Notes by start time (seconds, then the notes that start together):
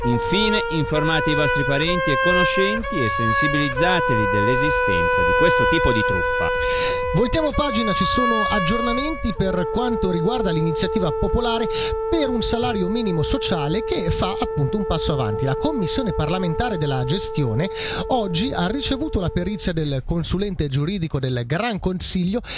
0.00 A#4
0.93 B4
1.85 C5
2.82 C#5
3.75 B4
7.52 C#5
9.35 A4